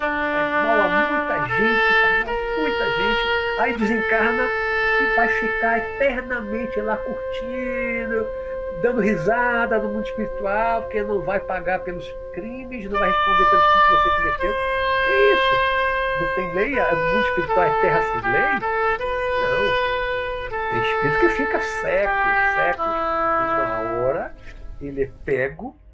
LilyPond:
\new Staff \with { instrumentName = "oboe" } { \time 4/4 \tempo 4 = 79 d'2 a'4 ais'4~ | ais'4 a'2. | c''1~ | c''1~ |
c''4 d''2 c''4~ | c''2 b'4 a'4 | g'8 a'8 b'2 a'4~ | a'4 g'4 e'2 | }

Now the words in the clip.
faz mal a muita gente, faz mal a muita gente, aí desencarna e vai ficar eternamente lá curtindo, dando risada no mundo espiritual, porque não vai pagar pelos crimes, não vai responder pelos crimes que você cometeu. Que isso? Não tem lei? O mundo espiritual é terra sem lei? Não. Tem espírito que fica séculos, séculos. Uma hora ele é pego,